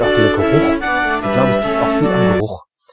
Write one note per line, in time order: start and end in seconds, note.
0.00 0.41 D4
0.00 0.39 F#4
0.00 0.80 A4
0.00 0.38 D5
0.38 0.82 C#4
0.38 0.80 E4
0.38 0.78 E5
0.79 1.03 B3
0.79 1.61 D4
0.79 1.21 D5
0.79 1.20 F#5
1.03 1.23 A3
1.21 1.62 G3
1.21 1.61 B4
1.21 2.02 E5
1.61 2.03 A3
1.61 2.03 C#4
1.61 2.40 A4
2.02 2.40 F#3
2.02 2.40 F#4
2.02 2.40 D5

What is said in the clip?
auch dieser Geruch, ich glaube, es liegt auch viel am Geruch.